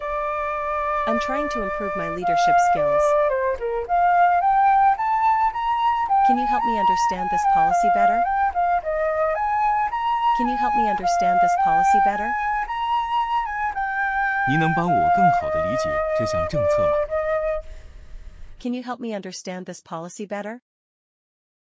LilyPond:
\new Staff \with { instrumentName = "flute" } { \time 4/4 \tempo 4 = 109 d''1 | f''4 d''4 c''8 ais'8 f''4 | g''4 a''4 ais''4 g''8 gis''8 | ais''4 gis''8 g''8 f''4 g''8 f''8 |
dis''4 gis''4 ais''4 gis''4 | f''4 g''4 gis''4 ais''4~ | ais''8 gis''8 g''2 f''4 | dis''2 d''4 dis''4 | }